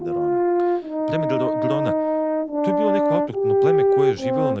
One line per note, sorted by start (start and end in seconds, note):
0.00 0.81 F4
0.81 2.47 D#4
2.47 3.30 D4
3.32 4.16 G4
4.16 4.56 C4